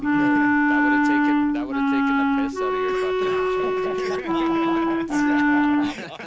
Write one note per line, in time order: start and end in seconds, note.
0.00 1.67 D4
1.67 2.52 C#4
2.52 4.21 F#4
4.23 5.07 E4
5.07 5.92 D4